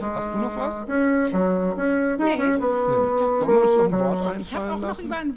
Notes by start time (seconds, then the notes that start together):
0.00 G#3
0.87 C#4
1.32 F#3
1.76 C#4
2.18 D#4
2.37 C#4
2.59 B3
3.46 A#3
3.90 F#3